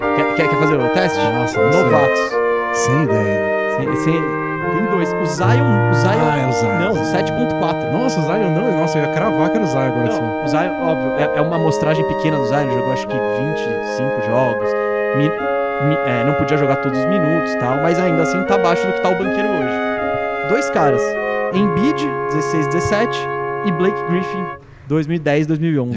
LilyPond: <<
  \new Staff \with { instrumentName = "trumpet" } { \time 4/4 \tempo 4 = 78 f''4 g''4 f''8 dis''8 d''4 | dis''4 c''2 ais'4 | f''4 g''2.~ | g''2. ais''4~ |
ais''4 gis''2 dis''4 | f''2 dis''4 f''4 | fis''4 gis''8 fis''8 f''4 dis''4 | cis''1 | }
  \new Staff \with { instrumentName = "horn" } { \time 4/4 ais'8 gis'8 ais'4 c''4 ais'4~ | ais'2 a'4 f'4 | ais'1~ | ais'2 c''4 cis''4~ |
cis''4 c''8 ais'8 c''2 | cis''2 dis''4 cis''4~ | cis''4 dis''4. cis''4 c''8 | gis'1 | }
  \new Staff \with { instrumentName = "trombone" } { \time 4/4 g'8 f'8 dis'8 d'16 dis'16 c'4 f'4 | dis'4 g'4 f'8 dis'8 d'4~ | d'4 dis'2.~ | dis'1~ |
dis'2. gis'4~ | gis'1 | ais'4 gis'2~ gis'8 fis'8 | f'1 | }
  \new Staff \with { instrumentName = "tuba" } { \time 4/4 d'4 dis'4 a4 ais4 | g4 dis4 f4 ais,4 | ais4 dis2. | dis'4. d'8 c'8 ais8 gis8 g8 |
gis8 g8 gis2. | cis'2 c'4 cis'8 c'8 | ais4 c'4 cis'4 gis4 | cis1 | }
>>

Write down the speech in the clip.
Quer, quer, quer, fazer o teste? Nossa, não Novatos. sei. Sem ideia. Sem, sem, tem dois. O Zion. O Zion ah, é o Zion. Não, 7.4. Nossa, o Zion não. Nossa, eu ia cravar que era o Zion agora não, só. O Zion, óbvio, é, é, uma amostragem pequena do Zion. Ele jogou acho que 25 jogos. Mi, mi, é, não podia jogar todos os minutos tal, mas ainda assim tá abaixo do que tá o banqueiro hoje. Dois caras. Embiid, 16, 17, e Blake Griffin, 2010, 2011.